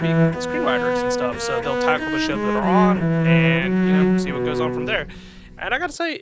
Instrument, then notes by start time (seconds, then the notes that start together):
cello
0.00 E3
0.33 B3
1.34 A#3
1.63 B3
1.98 D#4
2.32 G#3
2.62 F#3
2.99 E3
3.61 F#3
4.27 B2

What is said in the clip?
be screenwriters and stuff. So they'll tackle the show that they're on and, you know, see what goes on from there. And I got to say,